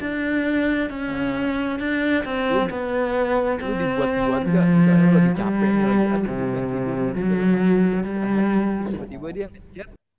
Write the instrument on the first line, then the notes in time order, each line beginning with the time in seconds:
cello
0.00 D4
0.89 C#4
1.79 D4
2.24 C4
2.69 B3
3.60 C4
4.45 F3
5.35 G3
6.26 C3
7.14 F#3
8.03 G3